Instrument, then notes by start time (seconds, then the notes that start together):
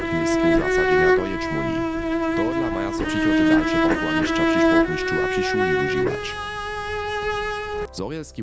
cello
0.00 E4
0.61 F#4
1.17 E4
3.04 D#4
3.60 E4
3.94 D#4
4.25 E4
4.84 F#4
6.07 G#4